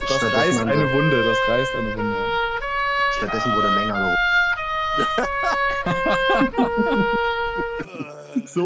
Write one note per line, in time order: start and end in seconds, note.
0.00 0.65 C#5
0.68 1.97 C5
1.97 2.61 A#4
2.61 3.26 C#5
3.27 3.92 D#5
3.94 4.56 F5
4.56 5.21 D#5
5.21 5.85 C#5
5.85 6.50 C5
6.52 7.83 A#4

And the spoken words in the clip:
das reißt eine Wunde, das reißt eine Wunde. Ja. Stattdessen ja, wurde Menger geholt. so